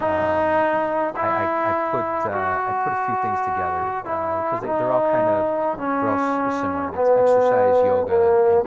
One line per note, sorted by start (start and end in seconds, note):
0.00 1.14 D#4
1.15 2.31 E4
2.32 4.04 F#4
4.04 4.62 E4
4.63 5.77 D#4
5.77 6.92 C#4
6.95 8.07 B3
8.07 8.64 A#3